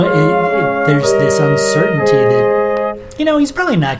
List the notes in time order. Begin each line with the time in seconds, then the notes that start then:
0.00 G#3 F4 C#5 F5
0.50 C#4
1.02 G3 A#4 D#5
1.98 G#3 G#4 C5